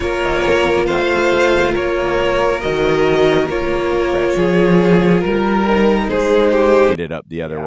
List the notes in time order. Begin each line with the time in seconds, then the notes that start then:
0.00 A#3 F4 A#4 C#5
0.86 A3 C5 F5
1.71 A#3 A#4 C#5
2.61 D#3 F#4 D#5
3.47 A#3 F4 C#5
4.36 F3 G#4
5.20 G3 A#4
5.67 D#4
6.08 G#3 G#4 C5
6.51 G4